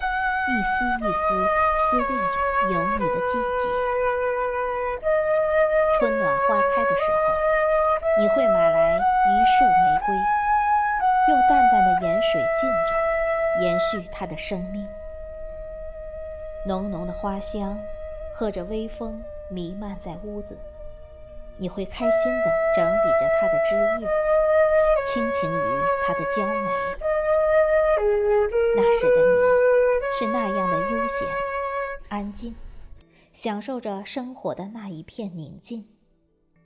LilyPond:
\new Staff \with { instrumentName = "flute" } { \time 4/4 \tempo 4 = 60 fis''4 dis''4 cis''4 b'4~ | b'4 dis''4 cis''4 dis''4 | e''4 fis''4 gis''4 fis''4 | e''2 dis''2~ |
dis''1~ | dis''2 e''2 | dis''4 cis''2 dis''4 | gis'8 ais'8 b'4 cis''2 | }